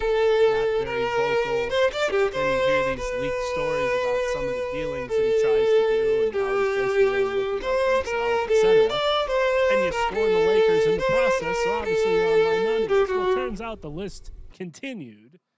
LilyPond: \new Staff \with { instrumentName = "violin" } { \time 4/4 \tempo 4 = 142 a'2 ais'2 | c''8 d''8 g'8 c''4. b'4~ | b'1 | a'2. g'4~ |
g'2 c''4 ais'4 | a'4 d''4 c''4. ais'8 | a'2 c''4 ais'4 | a'2~ a'8 g'8 fis'4 | }